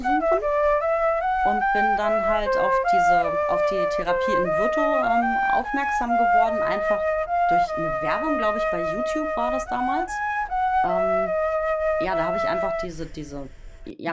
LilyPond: \new Staff \with { instrumentName = "flute" } { \time 4/4 \tempo 4 = 149 fis''8 e''8 d''4 e''4 fis''4 | g''4 e''4 c''4 f''4 | d''2 c''4 dis''4~ | dis''8 f''8 g''4 gis''4 f''4 |
dis''2 f''4 dis''4~ | dis''1 | fis''4 gis''4 fis''4 e''4 | dis''2 e''2 | }